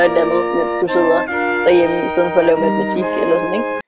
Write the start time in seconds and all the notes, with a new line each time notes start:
0.00 A#3 F4 D5 A#5
0.85 C4 D#4 C5 A5
1.26 D4 F4 A#4 F5
1.68 D#4 G5
2.55 G3 A#5
2.95 G#3 C5 G#5